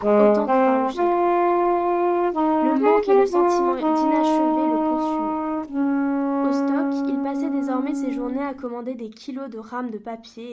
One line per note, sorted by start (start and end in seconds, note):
0.01 0.46 G#3
0.46 0.93 C4
0.93 2.32 F4
2.32 2.79 D#4
2.79 3.03 G#4
3.04 3.27 G4
3.28 3.75 F4
3.77 5.65 D#4
5.65 8.66 C#4